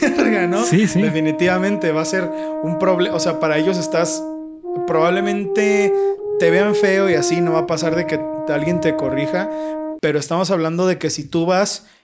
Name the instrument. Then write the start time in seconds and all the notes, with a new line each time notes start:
horn
0.00 F4
0.78 D#4
4.63 F4
5.40 G4
6.18 G#4
6.93 F4
7.69 D#4